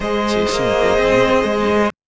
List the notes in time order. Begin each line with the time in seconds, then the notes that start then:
0.00 G#3 G#4 C5 D#5
0.51 A#3
0.98 C4
1.44 G#3